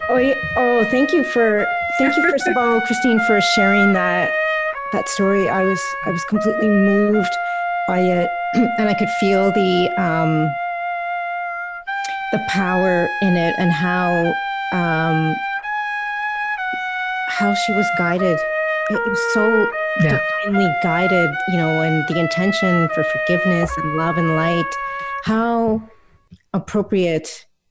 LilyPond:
\new Staff \with { instrumentName = "trumpet" } { \time 4/4 \tempo 4 = 76 dis''2 f''4 fis''4 | f''4 dis''4 cis''2 | dis''4 f''2.~ | f''2. g''4 |
gis''2 g''4.~ g''16 gis''16~ | gis''4 fis''4 f''4 dis''4 | ais'4 dis''4 f''4 fis''4 | e''4 dis''4 cis''2 | }